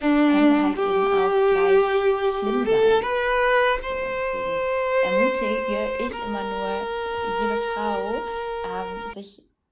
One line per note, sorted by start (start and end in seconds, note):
0.01 0.76 D4
0.76 2.65 G4
2.65 3.02 A4
3.02 3.78 B4
3.82 6.10 C5
6.11 9.13 A#4